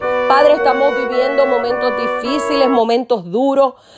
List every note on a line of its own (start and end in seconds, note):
0.00 0.55 B3
0.00 2.24 F#4
0.00 0.56 B4
0.00 0.54 D5
0.55 1.67 A#3
0.55 0.84 C#5
0.55 1.11 F#5
0.84 1.12 B4
1.11 1.64 C#5
1.11 1.67 E5
1.64 2.23 B3
1.64 2.20 B4
1.64 2.25 D5
2.23 2.79 C#4
2.23 2.80 E4
2.23 2.80 A#4
2.23 2.80 C#5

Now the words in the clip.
Padre, estamos viviendo momentos difíciles, momentos duros,